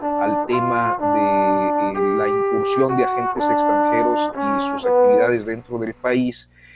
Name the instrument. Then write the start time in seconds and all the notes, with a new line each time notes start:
trombone
0.00 D4
0.52 F4
0.99 D4
1.94 G4
2.88 F#4
3.38 D4
4.34 C#4
4.81 B3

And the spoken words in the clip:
al tema de eh, la incursión de agentes extranjeros y sus actividades dentro del país,